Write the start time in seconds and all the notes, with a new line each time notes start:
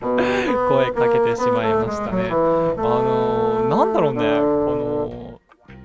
0.01 B2
0.46 B3
0.95 A#3
1.37 B3
1.62 A3
1.86 G#3
2.10 F#3
2.28 E3
2.76 A3
4.14 D3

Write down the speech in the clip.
声かけてしまいましたね。あのー、なんだろうね、この、